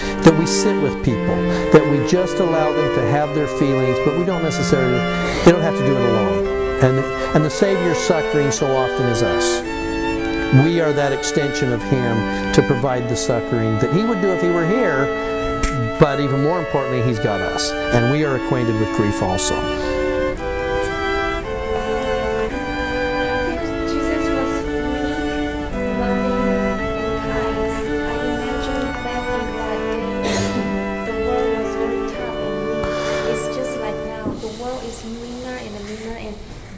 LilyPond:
<<
  \new Staff \with { instrumentName = "violin" } { \time 4/4 \tempo 4 = 56 ais'4 c''4 d''4 dis''4 | f''4 d''4 e''4 fis''4 | g''4 a''8 g''8 fis''4 g''4 | e''1 |
fis''8 g''8 a''2 g''4 | fis''4 g''4 e''4 fis''4 | e''2 fis''2 | e''2 d''2 | }
  \new Staff \with { instrumentName = "violin" } { \time 4/4 g'4 a'4 b'4 c''4 | d''4 b'4 c''2 | d''4 a'2 b'4 | a'2. cis''4 |
d''4 cis''4 d''8 c''8 b'8 e''8 | c''4 b'4 a'2 | b'4 a'2 b'4~ | b'4 a'8 g'8 fis'2 | }
  \new Staff \with { instrumentName = "viola" } { \time 4/4 d'4 dis'4 f'4 g'4 | gis'4 g'2 a'4 | g'8 f'8 e'4 d'2 | cis'2. a'4~ |
a'4 e'4 fis'4 g'4 | a'4 d'4 e'4 d'4 | b4 cis'4 d'2~ | d'4 cis'4 a2 | }
  \new Staff \with { instrumentName = "cello" } { \time 4/4 g4 f8 dis8 d4 c4 | f4 g4 c'4 b8 a8 | b4 cis'4 d'4 g4 | a1 |
d'4 cis'4 d'4 e'4 | a4 b4 cis'4 d'4 | g4 a4 d'8 cis'8 b8 a8 | g4 a4 d2 | }
>>